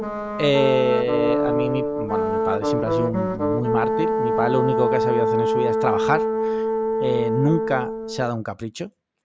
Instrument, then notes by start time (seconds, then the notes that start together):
bassoon
0.00 G#3
0.52 A3
1.06 D3
2.07 A3
2.60 D3
2.84 E3
3.13 F#3
3.37 D3
3.61 A3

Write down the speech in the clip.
Eh, a mí, mi, bueno, mi padre siempre ha sido un muy mártir. Mi padre lo único que ha sabido hacer en su vida es trabajar. Eh, nunca se ha dado un capricho.